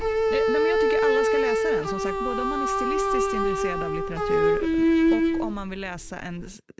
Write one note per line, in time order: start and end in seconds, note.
0.00 1.83 A4
1.84 4.13 G4
4.16 4.61 G#4
4.61 5.53 E4